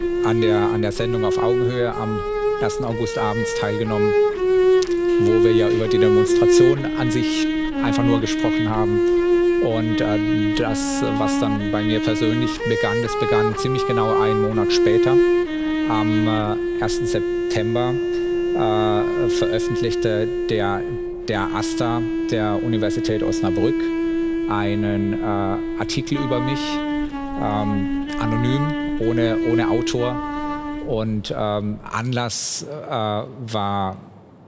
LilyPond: \new Staff \with { instrumentName = "viola" } { \time 4/4 \tempo 4 = 62 f'4 fis'4 gis'4 ais'4 | gis'8 fis'8 f'4 fis'8 f'8 dis'4 | cis'8 dis'8 f'4 dis'4 cis'4 | dis'4 ais'8 gis'8 g'4 f'4 |
dis'4 f'2.~ | f'2 e'2~ | e'2. d'4 | cis'4 d'4 e'4 d'4 | }